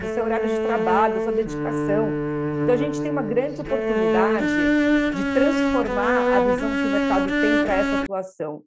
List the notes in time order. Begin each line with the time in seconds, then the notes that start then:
0.01 A3
1.45 D3
3.69 A3
4.39 D4
5.12 C#4
5.86 B3
6.58 C#4
7.28 D4
7.69 C#4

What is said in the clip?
do seu horário de trabalho, da sua dedicação. Então, a gente tem uma grande oportunidade de transformar a visão que o mercado tem para essa atuação.